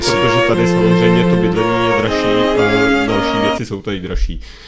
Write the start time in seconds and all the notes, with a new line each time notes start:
0.00 A#3 F4 A#4 C#5
0.51 F3 A4 C5
1.54 A#3 A#4 C#5
2.04 C4 D#4 G#4 D#5
2.55 C#4 F5
3.07 A#3 A#4 D#5